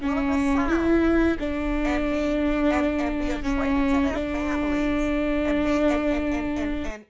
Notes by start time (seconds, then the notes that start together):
0.00 C#4
0.68 E4
1.39 D4
3.43 C#4
4.14 D4